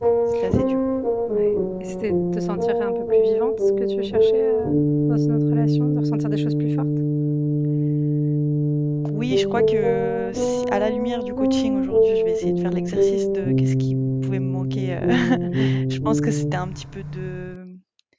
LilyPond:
\new Staff \with { instrumentName = "tuba" } { \time 4/4 \tempo 4 = 116 ais4 c'4 ais8 gis8 fis4 | f4 ais4 a4 g4 | a4 d2.~ | d1~ |
d2 g8 a8 ais4 | b2 c'4 a4 | f4 g4 c2~ | c4 f4 c4 d4 | }